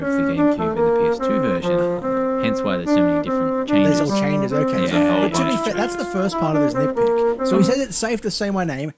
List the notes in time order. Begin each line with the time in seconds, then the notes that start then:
0.00 C#4
0.35 D4
0.57 A3
0.75 A#3
1.19 C4
1.62 F3
2.00 C4
2.84 D4
3.25 C4
3.66 D4
4.08 G3
4.49 C4
4.91 D4
5.30 E4
5.70 F4
6.30 E4
6.52 D4
6.73 C4
6.94 A#3
7.37 C4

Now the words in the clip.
of the GameCube and the PS2 version. Hence why there's so many different changes. There's all changes, okay. Whole but to be fair, that's the first part of his nitpick. So he says it's safe to say my name,